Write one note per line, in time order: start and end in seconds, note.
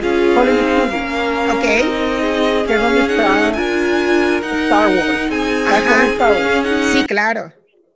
0.00 0.45 C#4
0.00 0.42 F4
0.00 0.88 G#4
0.00 1.78 F5
0.42 0.89 C4
0.42 0.86 D#4
0.89 1.77 A#3
0.89 1.75 C#4
0.89 2.20 A#4
1.75 2.65 C4
1.75 2.63 D#4
1.75 2.66 D#5
2.20 3.52 G#4
2.65 3.53 C#4
2.65 3.09 C#4
2.65 3.08 F5
3.08 3.53 D#4
3.08 3.52 F#5
3.53 4.41 D4
3.53 4.42 F4
3.53 5.29 A#4
3.53 4.41 G#5
4.41 5.28 D#4
4.41 6.19 D#4
4.41 5.30 F#5
5.28 6.17 C4
5.28 7.05 G#4
5.28 6.18 G#5
6.17 7.05 C#4
6.17 6.64 C#4
6.17 6.63 F5
6.63 7.06 D#4
6.63 7.06 F#5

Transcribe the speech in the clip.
Hollywood Studios, Ok. que es donde está Star Wars. ¿Sabes Ajá. Star Wars? Sí, claro.